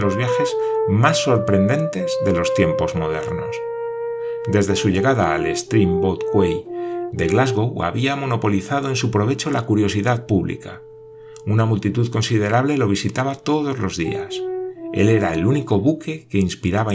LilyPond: \new Staff \with { instrumentName = "horn" } { \time 4/4 \tempo 4 = 122 c''8 b'8 a'4 d''2 | c''2 ais'2~ | ais'4. a'8 g'8 f'4 g'8~ | g'8 a'4 f'4 g'4 a'8~ |
a'1~ | a'1~ | a'1~ | a'8 g'8 fis'4 e'2 | }